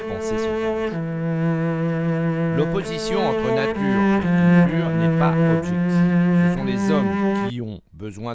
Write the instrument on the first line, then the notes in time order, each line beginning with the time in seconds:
cello
0.00 A3
0.91 E3
2.83 A3
3.75 G3
4.22 F3
4.70 E3
5.63 F3
6.58 G3